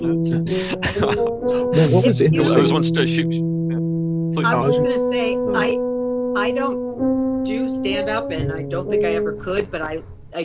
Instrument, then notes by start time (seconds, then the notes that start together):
tuba
0.00 E3
0.49 F#3
0.94 G#3
1.16 A#3
1.41 B3
1.88 B2
2.30 E3
4.64 B3
6.99 C4
7.90 C#4
8.38 C#3
8.86 G#3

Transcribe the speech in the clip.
know well, what was If you- I interesting? was once to shoot. Please. I Oh, was was just gonna say oh. I I don't do stand up and I don't think I ever could, but I I